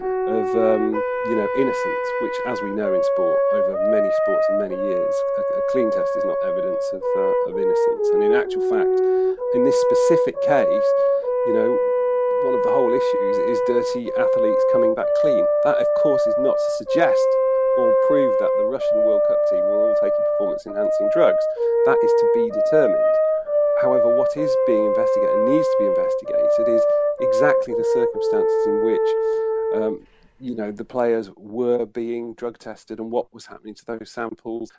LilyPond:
\new Staff \with { instrumentName = "horn" } { \time 4/4 \tempo 4 = 64 fis'4 b'2 cis''4 | dis''4 cis''2~ cis''8 b'8 | ais'8 gis'8 fis'4 b'4 cis''4 | b'2. c''4 |
d''2 c''2 | d''2 dis''4 ais'4 | dis''4 d''4 c''2 | d''4 c''8 ais'8 a'2 | }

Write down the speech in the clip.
of um, you know innocence, which, as we know in sport over many sports and many years, a, a clean test is not evidence of uh, of innocence. And in actual fact, in this specific case, you know, one of the whole issues is dirty athletes coming back clean. That, of course, is not to suggest or prove that the Russian World Cup team were all taking performance enhancing drugs. That is to be determined. However, what is being investigated and needs to be investigated is exactly the circumstances in which um, you know the players were being drug tested and what was happening to those samples